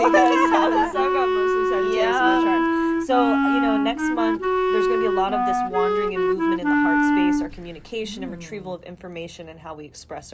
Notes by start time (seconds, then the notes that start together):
0.00 E4
0.92 F#4
2.18 E4
3.07 C#4
3.94 D#4
4.14 E4
4.39 F#4
5.26 B3
5.70 G#4
6.12 F#4
6.35 E4
6.61 D4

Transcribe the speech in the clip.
because I've got mostly Sagittarius in Yeah. my chart. So you know, next month there's going to be a lot of this wandering and movement in the heart space, our communication and retrieval of information, and how we express